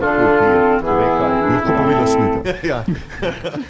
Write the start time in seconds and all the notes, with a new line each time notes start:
0.00 D3 D4 F4 A4
0.43 C4
0.79 E3 B3 G#4
0.86 E4
1.21 C4
1.41 D4
1.62 A2 C4 A4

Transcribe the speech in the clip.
lahko ubije človeka. Lahko pa vila smita. ja.